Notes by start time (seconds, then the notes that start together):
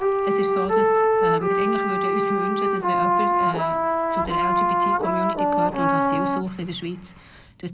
0.00 G4
0.69 A4
1.41 G4
2.82 F4
3.56 E4
4.29 F4
5.02 E4
5.36 D4
5.72 C#4